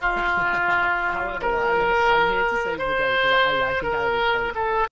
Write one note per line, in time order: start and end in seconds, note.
0.01 1.40 F4
1.41 2.78 A#4
2.78 3.83 C5
3.83 4.53 A#4
4.54 4.88 A4